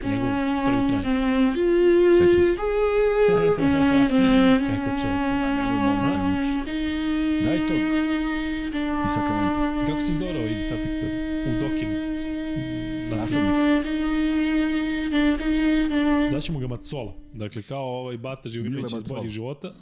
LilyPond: \new Staff \with { instrumentName = "viola" } { \time 4/4 \tempo 4 = 117 cis'2 c'4 f'4~ | f'4 gis'2 cis'4 | c'4 cis'2.~ | cis'4 dis'2.~ |
dis'4 d'2. | dis'1~ | dis'2 d'4 dis'4~ | dis'4. d'8 dis'4 d'4 | }